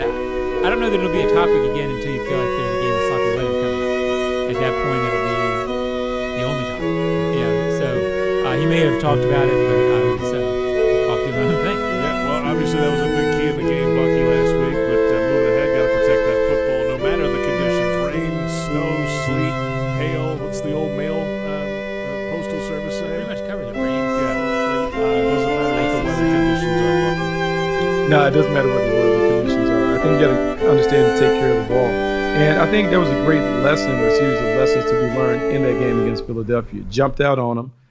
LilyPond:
<<
  \new Staff \with { instrumentName = "violin" } { \time 4/4 \tempo 4 = 53 b'2 cis''4 dis''4 | e''4 dis''4 cis''2 | b'4 dis''4 e''4 fis''4 | b'4 c''2 d''4 |
e''2 d''2~ | d''4 e''4 f''4 g''4~ | g''4 d''4 e''4 fis''4 | g''4 e''2. | }
  \new Staff \with { instrumentName = "viola" } { \time 4/4 fis'4 gis'8 b'4 ais'8 b'4 | cis''4 b'2 ais'4 | fis'4 b'2 a'4 | gis'4 a'2 b'4 |
c''2 b'2~ | b'4 c''8 b'8 c''4. b'8 | c''4 b'8 a'8 g'4 a'4 | b'2 a'4. g'8 | }
  \new Staff \with { instrumentName = "viola" } { \time 4/4 dis'2 fis'2~ | fis'2 gis'4 fis'8 e'8 | dis'4 fis'4 b2 | e'2. f'4 |
g'1~ | g'2 c'8 d'8 e'8 f'8 | g'4. f'8 e'8 d'8 c'4 | d'2. cis'4 | }
  \new Staff \with { instrumentName = "tuba" } { \time 4/4 b8 ais8 gis4 fis4 b4 | ais4 b4 e4 fis4 | b,4 b8 a8 gis8 fis8 e8 dis8 | e4 a2 g8 f8 |
e8 d8 c4 g2~ | g4 c'4 a4 e4~ | e8 f8 g4 c'8 b8 a4 | g2 a2 | }
>>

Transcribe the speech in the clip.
I, I don't know that it'll be a topic again until you feel like there's a game of sloppy weather coming up. Yeah. At that point, it'll be the only topic. Right. You know, so uh, he may have talked about it, but I was uh, off doing my own thing. Yeah, well, obviously that was a big key in the game, Bucky, last week. But uh, moving ahead, got to protect that football, no matter the conditions: rain, snow, sleet, hail. What's the old mail um, uh, postal service say? It pretty much covers it: rain, yeah. sleet. Uh, it doesn't matter what the weather snow. conditions are, Bucky. No, it doesn't matter what the weather conditions are. I think you got to understand and take care of the ball. And I think there was a great lesson or series of lessons to be learned in that game against Philadelphia. Jumped out on them,